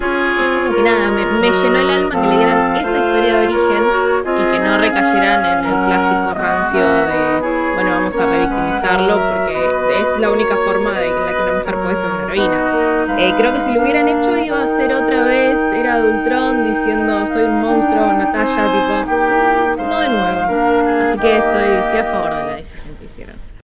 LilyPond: <<
  \new Staff \with { instrumentName = "flute" } { \time 4/4 \tempo 4 = 85 cis''2 dis''4 f''4~ | f''4 cis''4 dis''4 f''4 | fis''4 dis''8 e''8 dis''8 cis''4 fis''8~ | fis''4 e''8 dis''4 cis''4 dis''8~ |
dis''8 cis''4 dis''4 f''4.~ | f''8 g''2.~ g''8~ | g''8 f''8 g''4 gis''4 g''4 | f''2 dis''2 | }
  \new Staff \with { instrumentName = "oboe" } { \time 4/4 gis'4 ais'2 a'4 | c''4 ais'4 gis'2 | ais'4 fis'4. gis'4 cis''8 | b'8 ais'4 b'4 cis''4 b'8~ |
b'8 ais'4 fis'4 b'4 ais'8~ | ais'1~ | ais'2 c''4 g'4 | c''4 ais'8 gis'8 g'2 | }
  \new Staff \with { instrumentName = "clarinet" } { \time 4/4 f'2 fis'4 c'4 | f'4. fis'8 f'8 dis'8 cis'4~ | cis'4 b8 cis'8 dis'8 e'8 dis'8 cis'8~ | cis'8 fis'2.~ fis'8~ |
fis'4. dis'2 d'8~ | d'8 dis'2.~ dis'8~ | dis'1~ | dis'4 d'4 ais2 | }
  \new Staff \with { instrumentName = "bassoon" } { \time 4/4 cis'8 c'8 ais8 gis8 fis4 f4 | a4 ais4 c'4 cis'4 | fis4 gis8 ais8 b4. ais8 | gis8 fis4 b4 ais4 b8~ |
b8 fis4 b8 ais8 gis4 ais8~ | ais8 dis2.~ dis8 | dis'4 d'4 c'4 ais4 | gis4 ais4 dis2 | }
>>